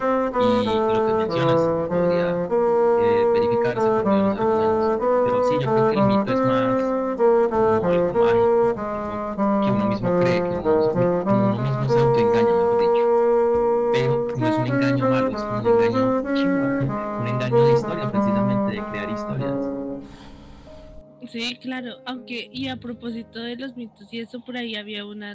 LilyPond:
\new Staff \with { instrumentName = "bassoon" } { \time 4/4 \tempo 4 = 96 c'8 b8 a4 e4 f4 | ais2 a8 g8 a4 | b4 a8 g8 c'4. ais8 | a8 f8 ais4 gis4 g4 |
f4 dis8 f8 g8 gis8 ais4~ | ais2. dis'8 cis'8 | c'8 gis8 ais8 c'8 cis'4 gis4 | ais8 gis8 g4 gis4 cis4 | }